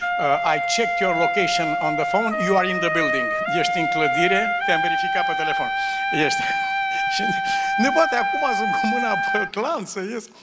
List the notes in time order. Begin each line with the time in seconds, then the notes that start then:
0.00 F5
2.30 D#5
3.45 F5
4.60 G5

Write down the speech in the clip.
Uh, I checked your location on the phone. You are in the building. Ești în clădire, te-am verificat pe telefon. Ești. Și ne poate acum sunt cu mâna pe clan să ies.